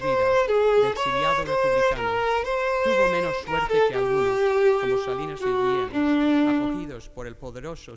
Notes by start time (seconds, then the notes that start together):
0.00 C5
0.47 G#4
0.96 C#5
1.46 C5
1.96 A#4
2.44 C5
3.46 A#4
3.68 A4
3.93 G4
5.39 F#4
5.92 D4